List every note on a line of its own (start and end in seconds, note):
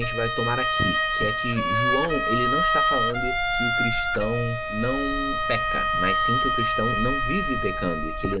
0.00 1.55 D#5
1.55 2.07 C#5
2.09 3.13 D#5
3.13 4.17 F5
4.19 8.36 D#5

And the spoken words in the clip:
gente vai tomar aqui, que é que João, ele não está falando que o cristão não peca, mas sim que o cristão não vive pecando e que ele